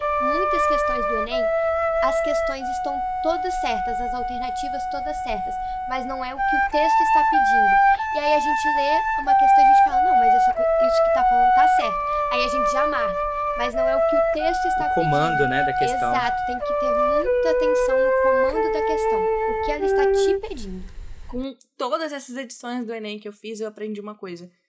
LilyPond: \new Staff \with { instrumentName = "flute" } { \time 4/4 \tempo 4 = 94 d''2 e''2 | fis''1~ | fis''2 g''8 a''4 g''8~ | g''8 a''2 g''4 fis''8~ |
fis''8 e''4 fis''4 d''4.~ | d''4. e''4 fis''4.~ | fis''2 d''4 b'4 | c''4 a'2 g'4 | }